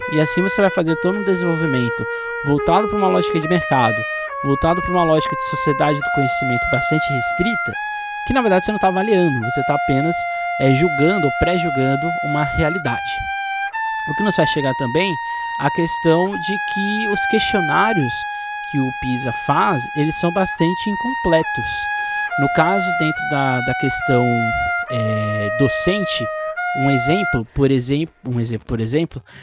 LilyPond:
\new Staff \with { instrumentName = "trumpet" } { \time 4/4 \tempo 4 = 70 b'4 ais'2 gis'4 | dis''4 cis''4 c''4 f''4~ | f''4 gis''2 f''4~ | f''2. g''4 |
a''4 ais''2 gis''4 | g''4 gis''2. | ais''4 gis''4 f''4 fis''4 | f''4 dis''2 f''4 | }